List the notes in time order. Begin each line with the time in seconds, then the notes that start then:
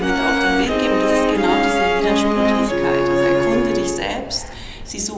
0.00 A#3 C#4 A#4 F#5
0.66 C4 D#4 G#4 D#5
1.36 C#4 F5
1.68 C#4
2.02 G#3 D#5
2.34 C4
2.67 C#3 F4 C#5